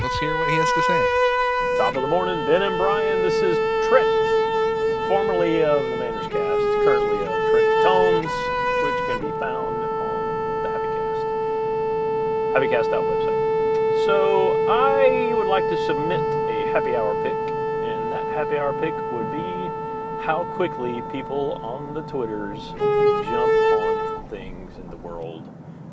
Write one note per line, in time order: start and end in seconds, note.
0.00 1.94 B4
1.95 6.30 A4
6.31 7.26 G#4
7.26 8.23 A4
8.23 9.20 B4
9.21 22.76 A4
22.79 23.25 G#4
23.25 24.22 A4